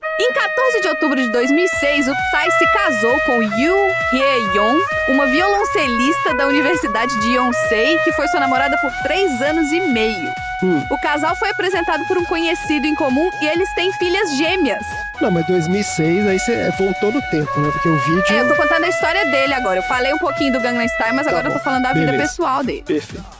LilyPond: \new Staff \with { instrumentName = "trumpet" } { \time 4/4 \tempo 4 = 86 dis''2 e''4 fis''8 e''8 | dis''4 e''4 cis''4 dis''4 | cis''4 b'8. cis''4 dis''4 f''16~ | f''8. fis''2.~ fis''16~ |
fis''8. gis''2.~ gis''16~ | gis''4.~ gis''16 fis''2~ fis''16~ | fis''4 cis''4 d''4 e''4 | fis''4 e''2 fis''4 | }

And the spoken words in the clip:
Em 14 de outubro de 2006, o Psy se casou com Yoo Hye-yeon, uma violoncelista da Universidade de Yonsei, que foi sua namorada por três anos e meio. Hum. O casal foi apresentado por um conhecido em comum e eles têm filhas gêmeas. Não, mas 2006, aí você voltou no tempo, né? Porque o vídeo... É, eu tô contando a história dele agora. Eu falei um pouquinho do Gangnam Style, mas Tá agora eu bom. tô falando da vida Beleza. pessoal dele. Perfeito.